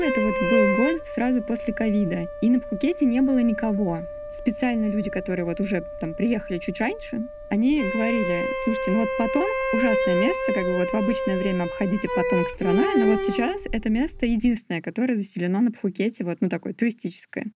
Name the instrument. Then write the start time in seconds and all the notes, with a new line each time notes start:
violin
0.00 C5
0.96 D5
7.77 C5
12.05 B4
12.60 G4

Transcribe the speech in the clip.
Это вот был год сразу после ковида. И на Пхукете не было никого. Специально люди, которые вот уже там приехали чуть раньше, они говорили, слушайте, ну вот Патонг— ужасное место, как бы вот в обычное время обходите Патонг стороной, но вот сейчас это место единственное, которое заселено на Пхукете, вот, ну такое туристическое.